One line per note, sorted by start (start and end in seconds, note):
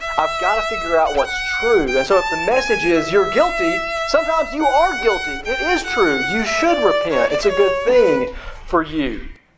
0.00 1.04 E5
1.06 1.16 F#5
1.17 1.24 G5
1.24 1.86 F#5
1.87 2.07 G5
2.10 2.51 A5
2.51 2.92 G#5
2.94 4.58 E5
4.58 5.42 F#5
5.45 5.83 G5
5.83 6.45 F#5
6.45 6.66 E5
6.67 7.09 D5
7.09 7.30 C#5
7.30 7.41 D5
7.42 7.49 E5
7.49 7.90 C#5
7.92 8.34 B4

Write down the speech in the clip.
I've got to figure out what's true. And so if the message is you're guilty, sometimes you are guilty. It is true. You should repent. It's a good thing for you.